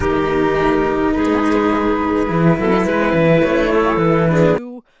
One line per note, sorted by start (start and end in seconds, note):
0.00 1.16 D#3
0.00 2.26 D#4
0.00 1.15 G4
0.00 1.13 A#4
1.13 2.29 G#3
1.13 2.58 G#4
1.13 3.42 B4
2.27 2.58 E3
2.27 4.27 E4
2.58 2.85 F#3
2.58 2.85 A4
2.85 3.13 G#3
2.85 3.71 B4
3.13 3.42 E3
3.42 3.96 A3
3.42 3.98 C#5
3.72 4.29 A4
3.96 4.53 E3
3.96 4.55 B4
4.30 4.58 D4
4.30 4.58 G#4